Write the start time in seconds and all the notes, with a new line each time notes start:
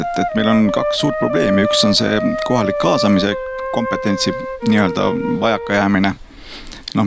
0.00 F5
0.28 D#5
0.63 D5
0.96 D#5
1.29 D5
1.95 D#5
2.61 D5
3.29 C5
4.59 A#4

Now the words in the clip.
et, et meil on kaks suurt probleemi, üks on see kohalik kaasamise kompetentsi nii-öelda vajakajäämine noh,